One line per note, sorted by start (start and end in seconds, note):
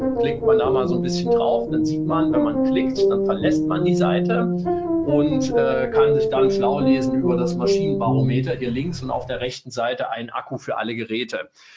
0.00 0.15 C4
0.15 0.36 A#3
0.42 0.63 A3
0.64 0.83 G3
0.83 1.25 F3
1.25 1.67 A#3
1.67 2.09 D#3
2.09 2.30 D#4
2.32 2.53 D4
2.53 2.96 C4
2.96 3.39 G3
3.41 3.79 D#3
3.79 4.64 F3
4.65 4.85 F4
4.85 5.07 E4
5.08 5.29 D4
5.29 5.50 C4
5.51 5.92 A#3
5.92 6.34 A3
6.35 6.77 G3
6.80 7.21 C4
7.21 7.63 F3
7.63 8.04 G3
8.04 8.47 C3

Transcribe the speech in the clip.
Klickt man da mal so ein bisschen drauf, dann sieht man, wenn man klickt, dann verlässt man die Seite und äh, kann sich dann schlau lesen über das Maschinenbarometer hier links und auf der rechten Seite ein Akku für alle Geräte.